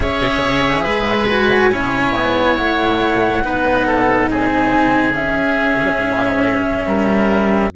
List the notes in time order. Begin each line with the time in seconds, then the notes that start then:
0.00 C#4 G#4 C#5 E5
0.83 G#3 B4
1.28 F#4 G#5
1.71 C#4 E4 C#5
2.15 B3
2.56 A3 F#5
3.43 B3 D#4 B4
3.86 A4
4.29 C4 G#4 G#5
5.13 C#4 E5
6.86 G3 A#4